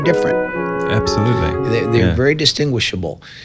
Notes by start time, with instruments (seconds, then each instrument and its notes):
0.00 tuba G#3, trombone B3, horn D#4, trumpet B4
0.29 tuba F#3
0.52 tuba F3, trombone C#4, horn G#4
1.04 tuba F#3, trumpet A4
1.30 horn F#4
1.52 tuba C#3, trumpet G#4
1.80 horn F4